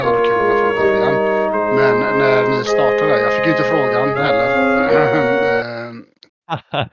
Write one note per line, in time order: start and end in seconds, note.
0.00 0.37 A#3
0.00 0.74 F4
0.00 1.51 A#4
0.00 1.50 C#5
0.37 0.75 G#3
0.74 1.52 G3
0.74 2.62 D#4
1.51 4.14 G#3
1.51 2.63 G#4
1.51 2.65 C5
2.65 4.87 G#4
2.65 4.13 C5
2.65 4.15 D#5
4.13 4.53 C#4
4.13 5.62 C#5
4.13 4.90 F5
4.53 4.87 C4
4.87 5.62 A#3
4.87 5.62 A#4
4.87 5.62 F#5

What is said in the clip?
att det var kul med från början. Men när ni startade, jag fick ju inte frågan heller. Eh,